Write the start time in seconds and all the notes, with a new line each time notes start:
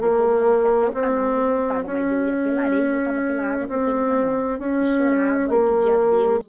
0.00 A#3
0.93 C4
1.86 C#4
3.68 C4
4.59 C#4
5.49 A#3